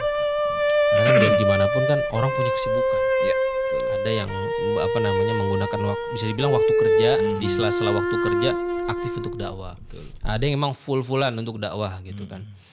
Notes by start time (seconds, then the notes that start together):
0.00 D5
2.13 C5
4.27 A#4
6.36 A4
7.41 F4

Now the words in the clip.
gitu. Karena kan biar gimana pun kan orang punya kesibukan. ya betul. Ada yang apa namanya menggunakan waktu bisa dibilang waktu kerja di sela-sela waktu kerja aktif untuk dakwah. Ada yang emang full-fullan untuk dakwah gitu kan.